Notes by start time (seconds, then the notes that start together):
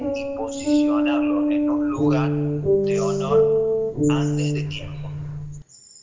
0.00 C#4
0.64 D4
1.97 D3
2.64 G3
3.28 A3
3.97 D3